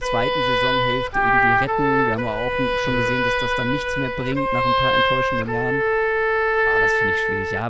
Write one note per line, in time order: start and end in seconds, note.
0.00 1.10 B4
1.13 1.67 G4
1.67 2.17 A4
2.17 4.35 B4
4.35 5.44 C5
5.46 7.62 A4